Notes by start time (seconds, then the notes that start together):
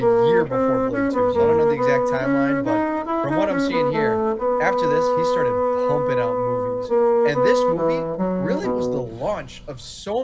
0.00 A#3
0.50 C4
0.91 C#4
1.12 B3
1.33 A#3
1.76 B3
2.20 C#4
2.64 D#4
3.05 E4
3.29 D#4
3.49 C#4
3.71 B3
3.92 A3
4.38 B3
6.88 A#3
7.32 B3
7.75 E3
8.17 F#3
8.61 B2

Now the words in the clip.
year before Blade 2. So I don't Mm. know the exact timeline, but from what I'm seeing here, after this, he started pumping out movies. And this movie really was the launch of so